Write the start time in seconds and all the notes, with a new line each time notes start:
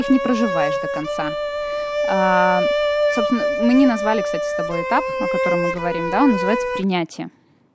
0.00 C#5
1.04 D5
4.70 C5
5.77 B4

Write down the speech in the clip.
их не проживаешь до конца. А, собственно, мы не назвали, кстати, с тобой этап, о котором мы говорим, да, он называется принятие.